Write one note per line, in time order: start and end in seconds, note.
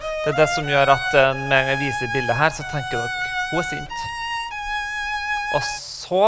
0.00 0.32 D#5
0.32 0.62 F5
0.62 1.27 F#5
1.31 2.59 G#5
2.59 3.88 F#5
3.89 4.50 A#5
4.50 5.79 G#5